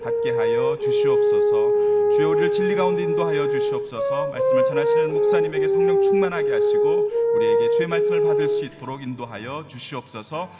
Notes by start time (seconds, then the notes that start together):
0.00 A#4
0.79 G#4
3.94 C#5
4.35 C5
4.72 A#4
5.10 G#4
5.52 G4
6.32 G#4
7.11 A#4
7.88 G#4